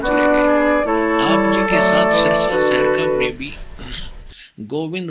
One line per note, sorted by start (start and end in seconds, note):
0.00 0.82 B3
0.00 0.84 D4
0.00 0.42 F#4
0.00 0.85 D5
0.45 0.86 G#4
0.84 1.26 A3
0.84 1.66 E4
0.84 3.33 A4
0.84 1.68 C#5
1.26 1.67 G3
1.68 2.09 F#3
1.68 2.48 A3
1.68 2.49 D5
2.09 2.50 E3
2.48 3.32 D3
2.48 3.30 F#4
2.48 3.32 B4